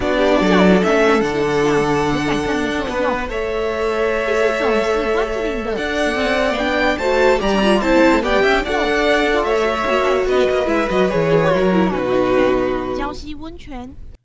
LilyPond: <<
  \new Staff \with { instrumentName = "violin" } { \time 4/4 \tempo 4 = 146 d''2 e''4 fis''4~ | fis''1 | e''1~ | e''2 fis''2 |
g''4 a''4 ais''4 a''4 | g''4 fis''2 e''4~ | e''4 dis''4 e''8 dis''8 cis''4~ | cis''4 b'2. | }
  \new Staff \with { instrumentName = "violin" } { \time 4/4 fis'8 g'8 a'2.~ | a'2. b'4 | cis''1~ | cis''2 d''2~ |
d''4 c''4 d''4 c''4 | d''8 e''8 d''2 cis''4~ | cis''4 b'2. | ais'4 fis'2. | }
  \new Staff \with { instrumentName = "viola" } { \time 4/4 d'2 cis'4 d'4~ | d'1 | a'1~ | a'1 |
d'4 fis'4 g'8 f'8 e'4 | g'4 a'2. | fis'2 e'8 fis'8 gis'4 | fis'8 e'8 dis'2. | }
  \new Staff \with { instrumentName = "cello" } { \time 4/4 b4 fis4 a4 d4~ | d2 d'4 b4 | a1~ | a2 d'4 c'4 |
b4 a4 g4 c'4 | b8 cis'8 d'2 a4 | ais4 b8 ais8 gis8 fis8 e4 | fis4 b,2. | }
>>